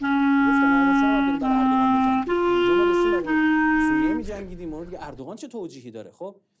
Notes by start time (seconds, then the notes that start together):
0.00 C#4
1.40 C4
2.26 F4
3.24 D#4